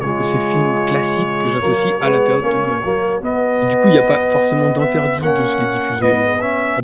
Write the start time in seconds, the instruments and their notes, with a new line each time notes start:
0.00 tuba C#3, trombone G#3, horn F4, trumpet C#5
1.59 tuba F#3, trombone A#3, horn F#4
2.01 tuba G#3, trombone B3
2.41 tuba A#3, trombone C#4
2.83 tuba F#3, trombone A#3
3.21 trombone B3, tuba B3, trumpet D#5
4.79 trumpet E5
5.21 tuba A#3, trombone C#4, trumpet F#5
5.99 trombone B3, tuba B3, trumpet D#5
6.41 trombone C#4, trumpet E5